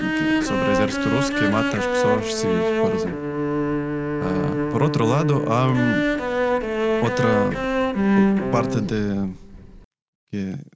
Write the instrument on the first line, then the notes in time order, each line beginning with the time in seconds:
cello
0.00 D#4
0.44 C4
0.91 C#4
1.31 D4
1.52 C#4
1.76 B3
2.18 A3
3.10 D3
5.75 D4
6.19 B3
6.61 A3
7.07 B3
7.53 C4
7.94 G3
8.39 C3